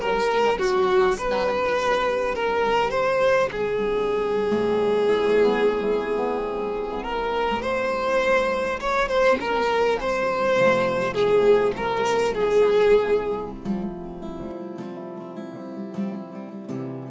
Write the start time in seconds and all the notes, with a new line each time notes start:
0.00 A#4
0.58 F#4
1.17 B4
2.34 A#4
2.90 C5
3.51 G#4
7.03 A#4
7.62 C5
8.80 C#5
9.08 C5
9.40 A#4
9.99 C5
11.13 G#4
11.76 A#4
12.33 G#4